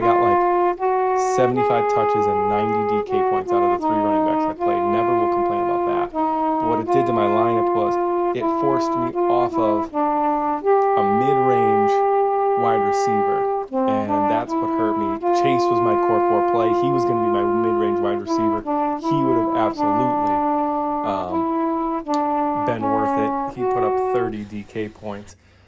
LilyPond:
\new Staff \with { instrumentName = "saxophone" } { \time 4/4 \tempo 4 = 79 f'4 fis'4 gis'2 | fis'8 f'8 dis'4 f'2 | dis'4 f'2 e'4 | f'8 e'8 d'4 g'2~ |
g'2 c'8 d'8 e'4 | f'1 | e'8 d'8 e'4 d'2 | e'4 d'4 cis'4 fis'4 | }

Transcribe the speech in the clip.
got like 75 touches and 90 DK points out of the three running backs I played. Never will complain about that. But what it did to my lineup was it forced me off of a mid range wide receiver. And that's what hurt me. Chase was my core four play. He was going to be my mid range wide receiver. He would have absolutely um, been worth it. He put up 30 DK points.